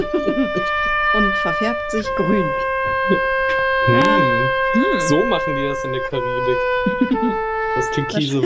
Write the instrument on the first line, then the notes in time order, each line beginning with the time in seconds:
oboe
0.00 D5
2.03 C5
6.12 B4
7.13 A4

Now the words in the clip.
und verfärbt sich grün. Hm. Hm. So machen die das in der Karibik. Das türkise